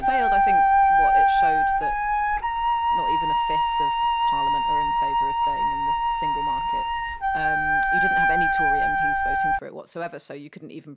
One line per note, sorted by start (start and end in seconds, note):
0.00 1.79 G5
1.79 2.39 G#5
2.41 7.20 A#5
7.20 9.59 G5